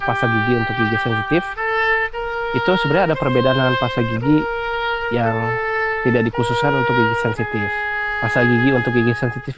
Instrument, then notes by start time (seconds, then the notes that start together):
oboe
0.00 G4
1.56 A4
2.13 A#4
3.14 C5
4.21 A#4
5.23 A4
6.33 A#4
7.36 G#4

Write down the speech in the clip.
pasta gigi untuk gigi sensitif itu sebenarnya ada perbedaan dengan pasta gigi yang tidak dikhususkan untuk gigi sensitif. Pasta gigi untuk gigi sensitif